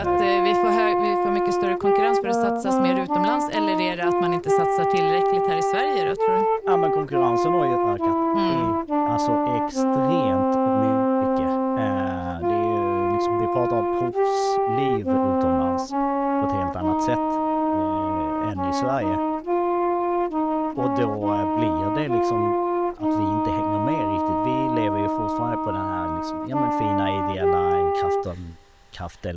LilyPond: \new Staff \with { instrumentName = "saxophone" } { \time 4/4 \tempo 4 = 68 f'2 g'8 ais8 c'8 d'8 | dis'8 f'8 g'2 a'8 g'8 | f'4 e'4 d'4 c'4~ | c'2 f'2 |
g'4 c'4 cis'4 dis'4~ | dis'4 cis'8 dis'8 f'4 dis'8 cis'8 | dis'4 f'4 dis'2~ | dis'2 d'4 g'4 | }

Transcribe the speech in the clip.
att eh, vi får, hög, vi får mycket större konkurrens för att det satsas mer utomlands eller är det att man inte satsar tillräckligt här i Sverige då, tror du? Ja, men konkurrensen har ju ökat. Mm. Alltså extremt mycket. Eh, det är liksom, vi pratar om proffsliv utomlands på ett helt annat sätt än i Sverige. Och då blir det liksom att vi inte hänger med riktigt. Vi lever ju fortfarande på den här liksom, ja men fina ideella kraften kraften